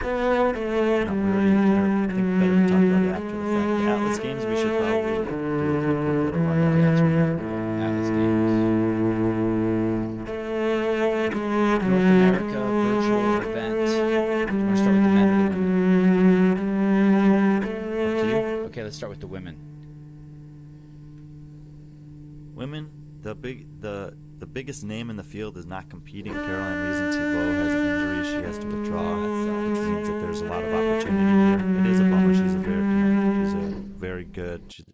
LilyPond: \new Staff \with { instrumentName = "cello" } { \time 4/4 \tempo 4 = 57 b8 a8 g4 fis4 gis4 | a4 d4 e4 a,4~ | a,4.~ a,16 a4 gis8 fis8 gis16~ | gis8. a4 g4 fis4 g16~ |
g8. a4 d2~ d16~ | d1~ | d4 d'2 gis4~ | gis4 a8 g8 fis4 g4 | }